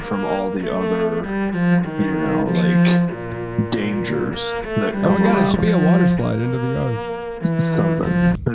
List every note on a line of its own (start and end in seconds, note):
0.00 0.59 A#3
0.62 1.24 A3
1.24 1.53 G3
1.53 1.84 F3
1.84 2.46 D#3
2.46 3.08 F3
3.11 4.33 A#2
4.33 4.64 A#3
4.64 4.93 A3
4.93 5.55 G3
5.56 6.17 F3
6.20 7.41 A#3
7.41 8.02 E3
8.04 8.35 F3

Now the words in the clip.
from all the other, you know, like dangers that come oh my god, it should be a water slide into the yard. something. There